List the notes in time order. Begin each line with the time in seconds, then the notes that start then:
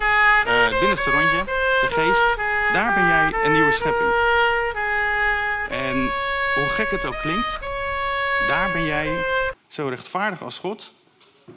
0.00 G#4
0.45 A#4
0.71 C5
0.96 C#5
1.47 C5
1.90 A#4
2.37 G#4
2.85 G4
3.32 A4
3.79 A#4
4.74 G#4
5.70 C#5
7.11 D#5
7.61 C#5
9.05 C5